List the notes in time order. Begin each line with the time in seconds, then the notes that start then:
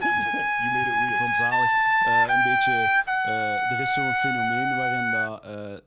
0.00 G#5
1.51 A5
2.28 G5
3.06 F#5